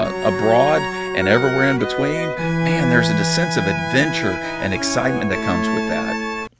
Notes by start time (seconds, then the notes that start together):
0.00 F#3 F#4 C#5 A#5
1.19 A#4 F#5
1.78 B3 B4 D#5
2.37 E3 E4 G#5
4.16 E4
4.41 D#4
4.72 C#4 C#5
5.00 B3
5.30 A3 A5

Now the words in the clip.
abroad, and everywhere in between, man, there's a sense of adventure and excitement that comes with that.